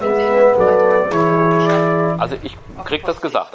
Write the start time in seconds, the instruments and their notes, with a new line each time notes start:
0.00 tuba G#3, trombone B3, horn B4, trumpet E5
0.55 tuba F#3, horn A4, trumpet D5
1.07 tuba E3, trombone E4, horn G#4, trumpet C#5
1.65 trumpet D5